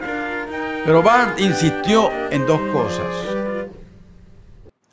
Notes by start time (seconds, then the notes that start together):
0.00 D4 F4 A#4 F5
0.48 D#4 G5
0.91 F4 F5
0.98 A#3
1.16 G#4
1.39 B3 D4 G4 G5
1.86 C4 D#5
2.11 A#3 D4
2.31 G#3 D#4 C5
2.37 C5
2.55 G3
2.77 F3 G#4 D5
3.23 G3 G4 B4
3.46 F4